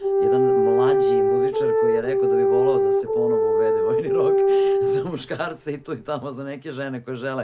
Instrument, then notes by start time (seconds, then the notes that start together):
horn
0.00 G4
1.52 A4
2.03 G4
3.06 A4
4.05 G4